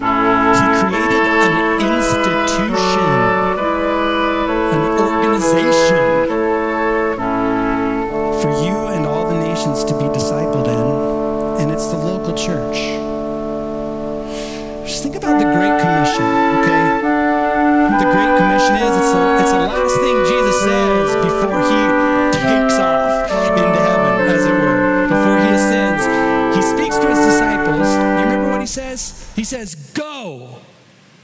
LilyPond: <<
  \new Staff \with { instrumentName = "flute" } { \time 4/4 \tempo 4 = 67 a'4 cis''4 e''4 d''4~ | d''4 cis''4 b'4 cis''4 | a'2. d''4~ | d''1~ |
d''4 fis''4 a''4 fis''4 | g''4 fis''4 d''2~ | d''4 e''4 d''4 c''4 | b'4 a'2 b'4 | }
  \new Staff \with { instrumentName = "oboe" } { \time 4/4 e'4 a'4 b'4 a'4 | b'4. a'8 gis'4 a'4 | e'4 fis'2.~ | fis'1~ |
fis'4 a'2. | b'4 cis''4 b'2 | g'2 a'2 | g'2 fis'4 g'4 | }
  \new Staff \with { instrumentName = "clarinet" } { \time 4/4 cis'4 e'2 fis'4 | e'1 | cis'4 a2.~ | a1~ |
a4 d'4 e'4 d'4~ | d'4 cis'4 fis'4 g'4 | d'4 c'4 a4 d'4~ | d'4 e'4 d'2 | }
  \new Staff \with { instrumentName = "bassoon" } { \time 4/4 a,4 a4 gis4 fis4 | gis4 a4 e4 a4 | a,4 d2.~ | d1~ |
d4 d'4 cis'4 d'4 | b4 ais4 b4 g8 a8 | b4 c'4 fis2 | g4 c4 d4 g4 | }
>>